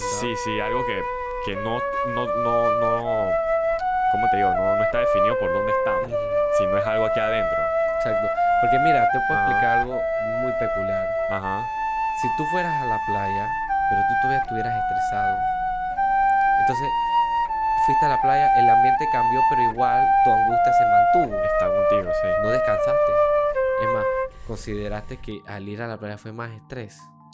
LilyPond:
\new Staff \with { instrumentName = "flute" } { \time 4/4 \tempo 4 = 79 b'2 cis''4 d''4 | e''4 fis''4 e''8 d''8 c''4 | d''4 e''2 f''4 | g''4 e''2 a''4~ |
a''2 g''4 fis''4~ | fis''4 g''4 ais''4 a''4 | g''4 a''4 g''4 f''4 | dis''8 d''8 dis''4 d''4 c''4 | }